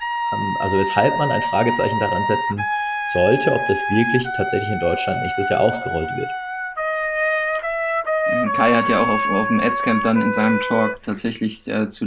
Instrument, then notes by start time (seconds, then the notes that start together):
trumpet
0.00 A#5
2.57 G#5
4.23 F#5
6.76 D#5
7.62 E5
8.05 D#5
8.45 C#5
10.14 B4